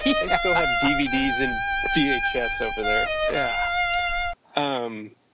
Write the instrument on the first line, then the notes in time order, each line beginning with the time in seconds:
violin
0.00 D#5
0.27 F5
1.05 G5
2.83 F5
3.06 D#5
3.33 F5